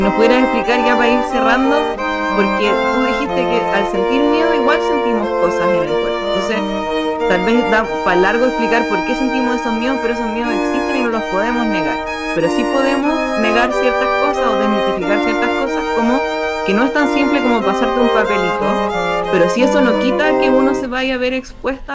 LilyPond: <<
  \new Staff \with { instrumentName = "violin" } { \time 4/4 \tempo 4 = 92 c''4 d''4 dis''4 g''4 | f''4 dis''4 d''2 | c''4 d''4 dis''4 f''4 | g''1 |
gis''4 g''4. gis''8 ais''4 | gis''4 g''4 dis''4 f''4 | g''2 f''4 dis''4 | f''8 dis''8 f''8 dis''8 d''4 c''4 | }
  \new Staff \with { instrumentName = "flute" } { \time 4/4 g'2. c''4~ | c''4 a'4 ais'2 | c''4 ais'2.~ | ais'1~ |
ais'1 | dis''4 d''4 c''4 ais'4~ | ais'2. c''4~ | c''4 d''8 c''8 b'4 g'4 | }
  \new Staff \with { instrumentName = "saxophone" } { \time 4/4 dis'4 d'4 c'8 d'8 dis'4 | c'4 f'2.~ | f'2 dis'4. d'8 | dis'1 |
f'4 dis'2 f'4 | dis'8 f'8 g'2 f'4 | dis'2 f'4 g'4 | gis'2 d'8 dis'16 f'16 dis'4 | }
  \new Staff \with { instrumentName = "bassoon" } { \time 4/4 c'4 b4 c'8 ais8 gis8 g8 | a4 f4 ais2 | a4 ais8 gis8 g8 dis8 ais4 | dis2. dis'4 |
d'4 dis'2 d'4 | c'4 b4 c'4 d'4 | dis'2 d'4 c'8 ais8 | gis8 g8 f4 g4 c4 | }
>>